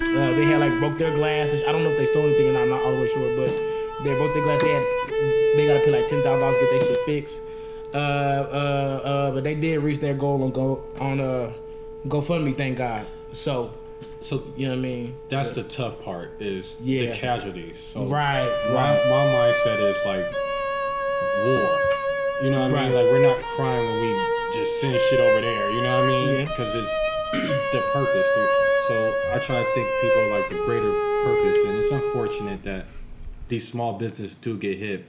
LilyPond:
\new Staff \with { instrumentName = "violin" } { \time 4/4 \tempo 4 = 59 e'4 a'2. | b'4 a'4 b'4 a'4~ | a'1~ | a'1~ |
a'2 d''2 | cis''2~ cis''8 b'8 ais'4~ | ais'8 c''8 cis''4 dis''4 cis''4~ | cis''4 c''4 gis'2 | }